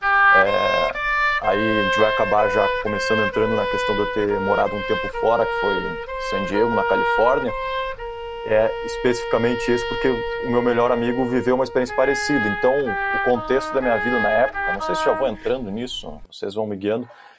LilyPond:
\new Staff \with { instrumentName = "oboe" } { \time 4/4 \tempo 4 = 126 g'4 c''4 d''4 c''4~ | c''4 b'4 c''4 b'4~ | b'4 ais'8. c''4 ais'4~ ais'16~ | ais'8. c''4 ais'2 c''16~ |
c''8. ais'2.~ ais'16~ | ais'1~ | ais'4 gis'2 g'4 | dis'4 gis'4. g'8 dis'4 | }